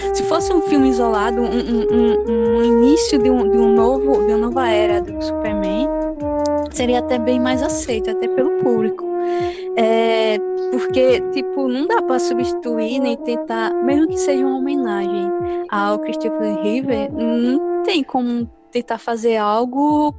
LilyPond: \new Staff \with { instrumentName = "horn" } { \time 4/4 \tempo 4 = 107 g'2. gis'4 | ais'4. gis'8 g'4 gis'4 | f'4 dis'2 d'4 | dis'2 fis'2 |
f'4 fis'2.~ | fis'4 f'4. dis'8 cis'8 dis'8 | f'4 fis'4 f'2 | dis'2 cis'8 dis'8 f'4 | }